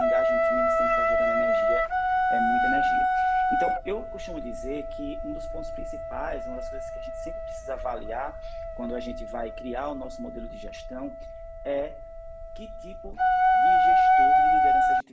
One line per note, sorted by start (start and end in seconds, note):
0.00 1.87 E5
1.89 3.77 F#5
3.77 13.14 E5
13.17 15.00 F#5